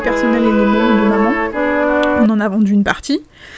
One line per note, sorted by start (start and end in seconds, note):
0.00 0.76 G#3
0.00 1.52 E4
0.00 0.37 G#4
0.00 0.78 B4
0.42 1.11 B4
0.76 1.50 A3
0.76 1.52 C#5
1.11 1.48 A4
1.52 2.26 B3
1.52 2.26 D4
1.52 1.87 G#4
1.52 2.26 D5
1.87 2.24 F#4